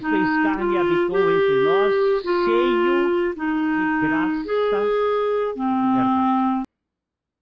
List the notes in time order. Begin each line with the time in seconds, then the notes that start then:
0.00 D#4
0.58 F4
1.11 G4
2.23 F4
3.35 D#4
4.45 G#4
5.55 C4